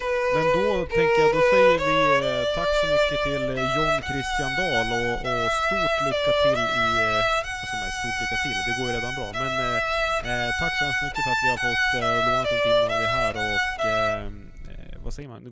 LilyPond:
\new Staff \with { instrumentName = "violin" } { \time 4/4 \tempo 4 = 135 b'2 ais'4 b'4 | cis''4 d''2. | e''4 fis''2~ fis''8. e''16~ | e''4.~ e''16 d''4 e''4~ e''16~ |
e''8. fis''2.~ fis''16~ | fis''4 e''2 fis''4~ | fis''4 a''4 fis''4 e''4 | d''4 e''4 fis''4 e''4 | }